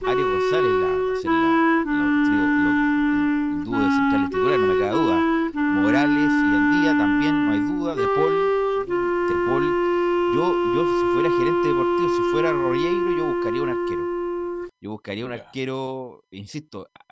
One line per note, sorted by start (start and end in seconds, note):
0.01 1.24 F#4
1.24 1.84 E4
1.84 3.68 D4
3.68 4.29 C#4
4.30 4.88 F#4
4.88 5.50 E4
5.53 7.94 D4
7.94 8.86 G4
8.86 14.68 F4